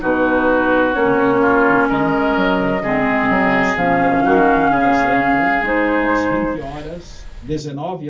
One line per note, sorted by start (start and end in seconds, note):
0.00 0.95 B2
0.00 0.93 D#4
0.00 1.41 F#4
0.00 0.94 B4
0.93 1.89 A#3
0.93 2.81 C#4
0.93 1.87 C#5
1.41 1.88 F4
1.88 2.36 G#3
1.88 2.82 A#4
1.88 3.76 D#5
2.36 2.83 F#3
2.82 3.29 G#3
2.82 3.76 C4
2.82 4.23 G#4
3.29 3.76 F#3
3.76 4.23 F3
3.76 5.64 C#4
3.76 5.64 F5
4.24 4.70 D#3
4.24 4.71 F#4
4.70 5.61 C#3
4.70 6.58 G#4
5.61 6.55 G#3
5.61 6.58 D#4
5.61 6.60 C5